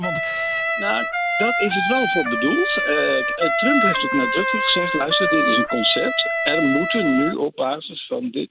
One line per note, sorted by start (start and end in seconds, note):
0.02 1.12 E5
1.12 1.69 F5
1.70 2.25 G5
2.25 3.38 D5
3.40 3.93 E5
3.93 5.06 C5
5.09 5.66 D5
5.68 7.34 E5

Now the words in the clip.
Want... Nou, dat is het wel voor bedoeld. Uh, Trump heeft ook nadrukkelijk gezegd: luister, dit is een concept. Er moeten nu op basis van dit.